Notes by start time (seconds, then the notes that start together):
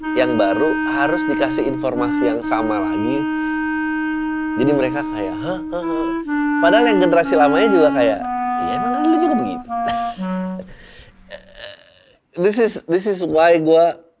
0.00 D#4
1.90 D4
2.38 D#4
5.78 E4
6.24 D4
7.20 C#4
8.18 B3
9.66 A#3
10.14 F#3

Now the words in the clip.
yang baru harus dikasih informasi yang sama lagi jadi mereka kayak, hah, hah, hah. Padahal yang generasi lamanya juga kayak, iya emang kan lu juga begitu. this is this is why gue